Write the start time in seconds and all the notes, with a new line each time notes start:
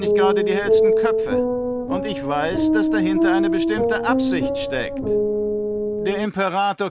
0.00 G#3
0.65 A3
1.29 B3
1.88 C#4
2.53 D#4
3.14 E4
3.77 A#3
4.07 C4
4.39 C#4
5.02 G#3